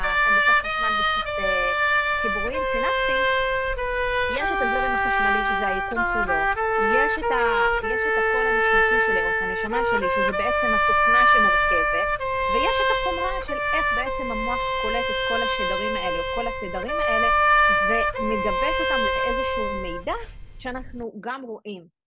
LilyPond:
\new Staff \with { instrumentName = "oboe" } { \time 4/4 \tempo 4 = 96 d''4 dis''4 d''2 | c''2 b'4 g'4~ | g'4. f'8 g'8 a'4 ais'8~ | ais'8 a'2. ais'8 |
c''8 d''2. c''8~ | c''4. d''4 c''4.~ | c''2. d''4~ | d''4 c''2. | }